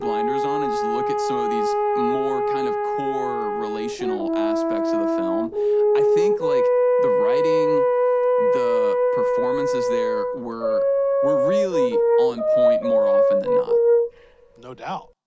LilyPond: \new Staff \with { instrumentName = "horn" } { \time 4/4 \tempo 4 = 136 gis'1~ | gis'1~ | gis'4 fis'8 e'2~ e'8~ | e'8 gis'2 b'4.~ |
b'1~ | b'1 | cis''2~ cis''8 b'8 ais'4 | dis''4 cis''4. b'8 ais'4 | }